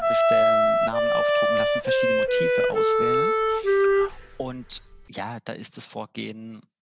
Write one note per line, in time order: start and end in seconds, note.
0.00 0.90 E5
0.91 1.82 D5
1.84 2.27 C5
2.27 2.72 B4
2.73 3.63 A4
3.63 4.08 G4